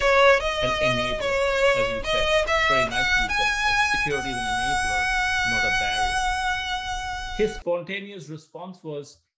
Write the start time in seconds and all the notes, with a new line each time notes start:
0.00 C#5
0.39 D#5
1.20 C#5
2.04 D#5
2.47 E5
2.91 F#5
3.28 G#5
4.10 F#5